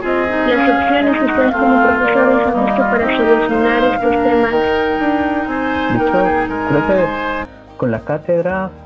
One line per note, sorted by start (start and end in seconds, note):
0.00 0.50 C4
0.00 0.26 F4
0.00 1.24 G#4
0.00 0.54 D#5
0.28 0.50 D#4
0.50 1.00 C#4
0.50 1.01 F5
1.00 1.49 G#3
1.00 1.49 D#4
1.00 1.48 D#5
1.26 1.51 F#4
1.48 2.02 A3
1.48 1.99 C4
1.48 2.51 F4
1.48 1.98 F5
1.99 2.98 A#3
1.99 2.53 A#3
1.99 2.51 D5
2.53 3.01 G3
2.53 2.77 D#4
2.53 3.48 D#5
2.77 2.99 F4
2.99 3.25 C4
2.99 3.98 D#4
2.99 3.49 G4
3.25 3.49 A#3
3.48 3.99 G#3
3.48 3.99 C5
3.48 4.47 F5
3.98 4.49 A#3
3.98 4.47 D4
3.98 5.48 A#4
4.47 4.98 D#3
4.47 7.45 D#4
4.47 5.47 G5
4.98 5.46 D4
5.46 5.96 C4
5.46 5.98 C5
5.46 5.96 G#5
5.96 6.47 A#3
5.96 6.23 A#4
5.96 6.46 G5
6.24 6.48 G#4
6.48 7.45 G#3
6.48 6.96 A#4
6.48 7.45 G#5
6.96 7.45 C5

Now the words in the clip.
las opciones que ustedes como profesores han visto para solucionar estos temas? De hecho, creo que con la cátedra